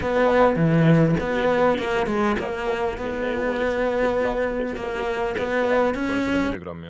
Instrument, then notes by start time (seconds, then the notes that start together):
cello
0.01 B3
0.55 E3
1.20 B3
1.78 A#3
2.06 G#3
2.39 A#3
2.97 B3
4.75 A#3
5.38 B3
5.94 C#4